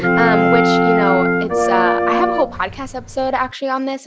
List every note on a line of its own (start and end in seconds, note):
0.00 1.48 F3
0.00 1.50 C4
0.00 1.49 A4
0.00 1.49 F5
1.48 2.48 A#3
1.48 2.52 A#3
1.48 2.50 F4
1.48 2.48 D5